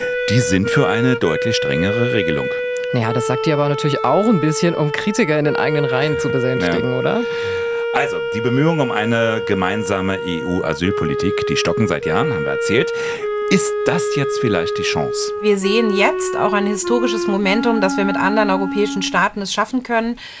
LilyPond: \new Staff \with { instrumentName = "clarinet" } { \time 4/4 \tempo 4 = 100 b'4 ais'4 b'2~ | b'4 a'2.~ | a'4 ais'2.~ | ais'1~ |
ais'2 gis'2 | ais'2 gis'2~ | gis'2 fis'2 | f'4 cis'2. | }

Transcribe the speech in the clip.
die sind für eine deutlich strengere Regelung. Naja, das sagt die aber natürlich auch ein bisschen, um Kritiker in den eigenen Reihen zu besänftigen, ja. oder? Also, die Bemühungen um eine gemeinsame EU-Asylpolitik, die stocken seit Jahren, haben wir erzählt. Ist das jetzt vielleicht die Chance? Wir sehen jetzt auch ein historisches Momentum, dass wir mit anderen europäischen Staaten es schaffen können,